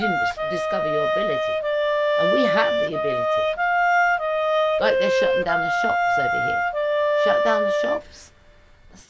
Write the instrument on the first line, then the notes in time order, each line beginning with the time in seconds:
clarinet
0.00 F5
0.36 D#5
1.62 D5
2.92 D#5
3.56 F5
4.18 D#5
4.80 C5
5.47 F5
6.73 D5